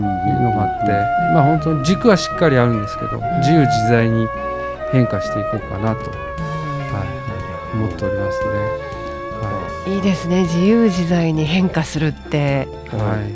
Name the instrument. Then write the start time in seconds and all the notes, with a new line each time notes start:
flute
0.00 F#5
0.78 F5
1.57 D#5
3.20 F5
3.96 C#5
4.78 D#5
5.59 C#5
7.99 C5
8.78 C#5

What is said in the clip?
いうのがあって、まあ本当に軸はしっかりあるんですけど、自由自在に変化していこうかなと、はい、思っておりますね。はい、いいですね。自由自在に変化するって、は